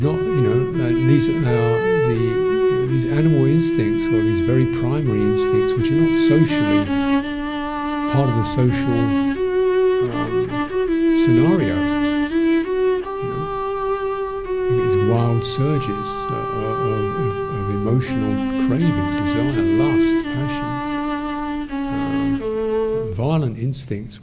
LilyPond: \new Staff \with { instrumentName = "viola" } { \time 4/4 \tempo 4 = 83 fis'4 e'4 a'4 fis'4 | e'2. fis'4 | e'4 d'8 cis'8 d'2 | cis'4 fis'4 d'16 fis'16 d'16 fis'16 e'4 |
d'4 e'8 fis'8 g'2 | fis'4 g'2.~ | g'4 c'4 d'4 e'4 | d'2 cis'4 a4 | }